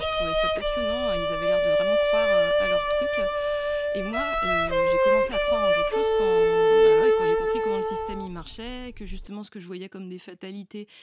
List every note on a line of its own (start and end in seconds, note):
0.00 0.59 D#5
0.60 4.12 D5
4.12 4.70 E5
4.70 5.29 C5
5.32 5.91 D5
5.91 8.26 A4